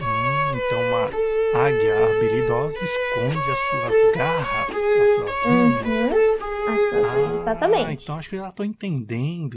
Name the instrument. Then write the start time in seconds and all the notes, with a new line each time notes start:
viola
0.00 C#5
0.53 B4
1.12 A4
2.75 B4
3.35 C#5
3.88 A4
4.15 B4
4.43 C#5
4.72 G#4
5.27 C#5
5.84 B4
6.11 A4
6.40 G#4